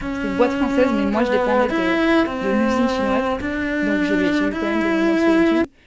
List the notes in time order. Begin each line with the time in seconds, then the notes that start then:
0.01 C#4
1.13 B3
1.69 E4
2.26 C4
3.40 D4
4.52 E4